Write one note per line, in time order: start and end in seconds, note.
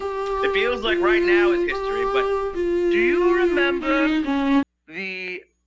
0.00 0.84 G4
0.86 1.69 F4
1.69 2.54 G4
2.54 3.81 F4
3.81 4.23 D#4
4.24 4.63 C#4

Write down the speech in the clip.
It feels like right now is history, but do you remember the